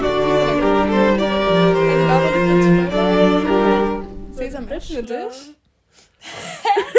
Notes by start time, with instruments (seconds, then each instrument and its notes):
0.00 viola D4, violin F#4 D5
0.07 cello D3
0.59 cello G3, violin G4 A#4
0.87 violin A4 C5
1.17 viola G4, violin A#4 D5
1.48 cello F3
1.73 cello E3, violin C5
2.33 cello F3, viola F4
2.89 cello F#3, viola D4, violin A4 D5
3.44 cello G3, violin G4 A#4